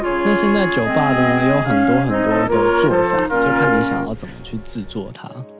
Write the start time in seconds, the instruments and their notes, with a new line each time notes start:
0.00 bassoon C#3, clarinet F4, oboe G#4, flute C#5
0.83 bassoon G#3, clarinet C4, flute D#5
1.64 bassoon C#4, clarinet C#4, flute F5
2.08 bassoon C4, clarinet D#4, flute D#5
2.29 oboe A4
2.47 bassoon A#3, clarinet F4, oboe A#4, flute C#5
2.88 bassoon F3, oboe A4, flute C5
3.10 clarinet D#4
3.28 bassoon A#2, clarinet C#4, oboe F4, flute A#4